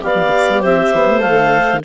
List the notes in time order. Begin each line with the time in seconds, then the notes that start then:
0.00 B3 G4 D5 F5
0.61 C4 C5 E5
0.93 B3
1.18 A3 A4 F5